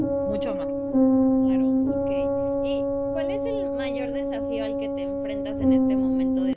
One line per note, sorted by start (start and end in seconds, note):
0.00 0.92 C#4
0.92 1.85 C4
1.86 5.61 C#4
5.61 6.53 C4